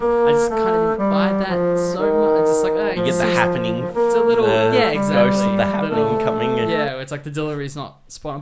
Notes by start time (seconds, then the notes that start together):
0.00 A#3
0.49 A3
0.97 G3
1.48 F3
1.97 D#3
2.94 F3
3.93 A#3
4.43 A3
4.93 G3
5.89 A3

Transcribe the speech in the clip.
I just kind of didn't buy that so much. I just like oh, You get the happening. It's a little yeah, exactly. Ghost of the happening Little- coming. Yeah, it's like the delivery is not spot on.